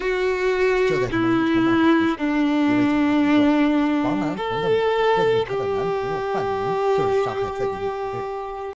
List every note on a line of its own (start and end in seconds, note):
0.00 1.08 F#4
1.11 2.18 E4
2.18 4.36 D4
4.36 5.45 A4
5.47 8.73 G4